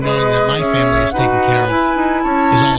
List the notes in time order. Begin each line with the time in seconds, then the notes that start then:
0.00 G#3 G#4 B4 D#5
0.57 C#4 C#5 E5
1.10 D#4 F#4 B4 F#5
1.67 E4 G#5
1.95 D#4
2.22 C#4 C#5 A5